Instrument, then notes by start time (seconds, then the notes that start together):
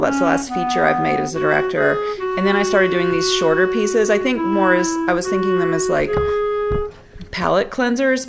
clarinet
0.00 C#4
0.47 B3
1.32 F#4
1.73 G#4
2.17 F#4
4.33 E4
5.21 F#4
6.03 G#4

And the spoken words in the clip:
That's the last feature I've made as a director. And then I started doing these shorter pieces. I think more as I was thinking them as like palette cleansers